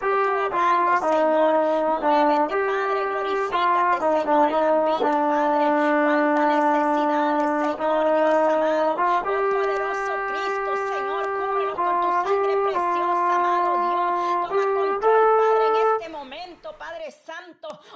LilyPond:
\new Staff \with { instrumentName = "trombone" } { \time 4/4 \tempo 4 = 120 g'4 f'4 dis'2 | d'4 g'2 f'4 | dis'8 d'8 dis'4 d'2~ | d'2.~ d'8 dis'8~ |
dis'2 f'8 g'4.~ | g'2.~ g'8 f'8~ | f'8 g'4 f'2~ f'8~ | f'4 g'4 a'2 | }